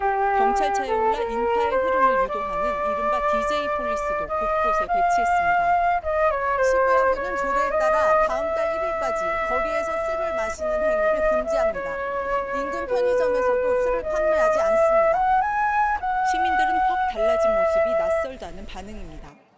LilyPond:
\new Staff \with { instrumentName = "flute" } { \time 4/4 \tempo 4 = 105 g'4. a'8 ais'4 c''4 | d''2.~ d''8 dis''8~ | dis''8 f''2 dis''8 cis''8 c''8~ | c''8 cis''4 dis''4 e''4.~ |
e''2~ e''8 dis''4. | e''8 cis''2 b'4.~ | b'8 dis''4 e''4 fis''8 gis''4 | fis''2 e''2 | }